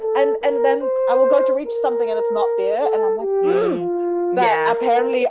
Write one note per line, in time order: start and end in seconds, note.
0.00 0.40 A4
0.41 0.80 A#4
0.80 1.60 C5
1.64 2.80 A#4
2.80 3.19 A4
3.19 3.59 G4
3.61 4.41 F4
4.43 5.22 A#4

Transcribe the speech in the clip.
And and then I will go to reach something and it's not there. And I'm like, mm. But yeah. apparently